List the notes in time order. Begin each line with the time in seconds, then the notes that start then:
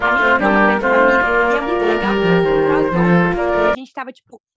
0.00 A#3 F4 D5
0.18 A3 C4 C5
0.38 G3 D4 G4 A#4
0.79 A3 C4 F4 C5
1.21 A#3 D5
1.60 F4 A#4
1.80 A3
2.01 G3 G4
2.22 F3
2.42 D#3 C5
2.91 F3 F4 A4
3.33 A#3 A#4 D5
3.54 A3